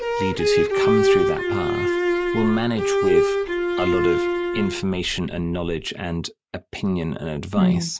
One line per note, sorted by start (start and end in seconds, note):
0.00 0.34 A#4
0.38 0.70 G#4
0.70 1.37 G4
1.37 2.75 F4
2.77 3.46 G4
3.47 4.85 F4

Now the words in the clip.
leaders who've come through that path will manage with a lot of information and knowledge and opinion and advice.